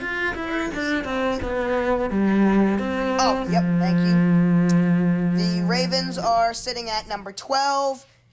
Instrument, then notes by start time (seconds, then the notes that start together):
cello
0.00 F4
0.35 E4
0.74 D4
1.04 C4
1.42 B3
2.10 G3
2.78 C4
3.46 F3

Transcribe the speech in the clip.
What are the Seahawks number and what are the Ravens? Oh, yep. Thank you. The Ravens are sitting at number twelve,